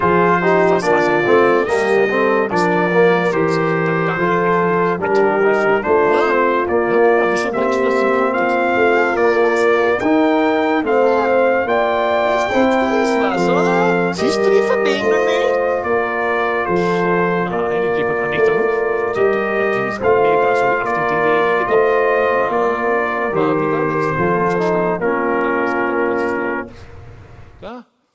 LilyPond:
<<
  \new Staff \with { instrumentName = "trumpet" } { \time 4/4 \tempo 4 = 72 c''4 d''4 dis''4 d''4 | c''2 ais'4 c''4 | d''4 e''4 f''4 d''4 | g''4 f''4 g''2 |
f''4 dis''2 d''4 | c''4 d''2 dis''4 | f''4 d''4 dis''4 d''4 | c''2 ais'2 | }
  \new Staff \with { instrumentName = "horn" } { \time 4/4 gis'8 g'8 f'4 g'8 a'8 ais'4~ | ais'4 a'4 g'4 f'4~ | f'4 g'4 f'2 | ais'4 c''4 d''4 c''8 ais'8 |
a'4 ais'4 c''4 ais'4 | a'4 ais'2. | c''4 ais'4 c''4 ais'4~ | ais'4 a'4 f'2 | }
  \new Staff \with { instrumentName = "trombone" } { \time 4/4 f'8 dis'8 d'8 c'8 ais8 c'8 d'8 ais8 | g'4 f'4 d'8 dis'8 d'8 c'8 | ais4 c'2 ais4 | dis'4 c'4 f'4 e'4 |
c'4 g'4 f'2~ | f'2. g'4 | f'1 | g'4 f'8 dis'8 cis'2 | }
  \new Staff \with { instrumentName = "tuba" } { \time 4/4 f4 ais8 a8 g4 f4 | e4 f4 g4 a4 | ais2~ ais8 a8 ais4 | dis'4 a4 ais4 c'4 |
f4 g4 a4 ais4 | f4 ais4 a4 g4 | a4 ais4 a4 ais4 | dis4 f4 ais2 | }
>>